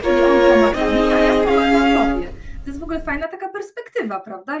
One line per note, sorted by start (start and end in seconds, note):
0.00 0.72 A#3
0.00 0.73 F4
0.00 0.74 A#4
0.00 0.73 C#5
0.73 1.46 C4
0.73 1.45 D#4
0.73 2.23 G#4
0.73 1.46 D#5
1.45 2.17 C#4
1.45 2.21 C#4
1.45 2.19 F5